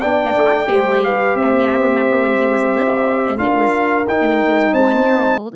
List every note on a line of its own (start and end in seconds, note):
0.00 0.36 B3
0.00 0.66 D4
0.00 0.67 D5
0.00 1.02 G5
0.36 0.69 A3
0.66 1.34 G3
0.66 3.36 G4
0.66 1.05 C5
1.03 1.38 B4
1.03 1.36 F5
1.34 3.37 C4
1.34 3.40 C5
1.34 3.38 E5
3.37 4.06 D4
3.37 4.04 F4
3.37 4.72 A#4
3.37 4.05 F5
4.07 4.72 D#4
4.07 5.38 D#4
4.07 4.74 G5
4.72 5.38 C4
4.72 5.38 C5
4.72 5.38 A5